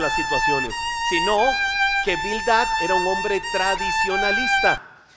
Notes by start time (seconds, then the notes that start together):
0.00 A5
0.69 A#5
1.37 G5
2.06 A5
3.42 A#5
3.78 A5
4.09 G5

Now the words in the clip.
las situaciones, sino que Bildad era un hombre tradicionalista.